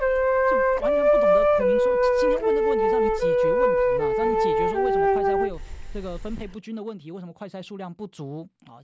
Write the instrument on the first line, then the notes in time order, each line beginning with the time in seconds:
flute
0.00 C5
0.80 D5
1.59 B4
2.40 A4
3.19 B4
3.98 A4
4.73 G4